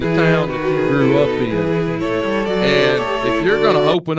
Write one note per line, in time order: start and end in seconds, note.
0.00 0.47 E3
0.00 0.48 E4
0.00 0.48 G#4
0.00 1.99 B4
0.47 0.96 D#3
0.47 0.73 F#4
0.47 0.98 F#4
0.74 0.98 G#4
0.97 1.47 B2
0.97 1.23 E4
0.97 1.48 A4
1.24 1.48 D#4
1.50 2.01 E3
1.50 2.46 E4
1.50 1.99 G#4
1.99 2.24 A3
1.99 3.94 A4
1.99 2.45 C#5
2.24 2.47 G3
2.45 2.72 F#3
2.45 2.95 F#4
2.45 2.95 D5
2.74 2.97 D3
2.95 3.47 A3
2.95 3.21 G4
2.95 3.44 C#5
3.24 3.47 E4
3.47 3.94 D3
3.47 3.94 F#4
3.47 3.94 D5